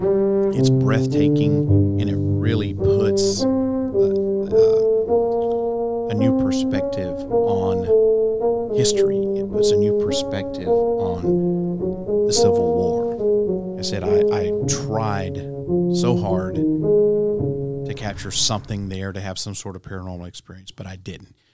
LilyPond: \new Staff \with { instrumentName = "tuba" } { \time 4/4 \tempo 4 = 107 g4 c4 d4 g,4~ | g,4 g4 c'4 g4 | a4 ais2 c'4 | cis'4 ais4 a4 ais8 gis8 |
g4 gis4 cis'4 ais4 | f4 fis8 gis8 ais4. gis8 | fis4 gis4 cis2 | f4 fis8 dis8 gis4 cis4 | }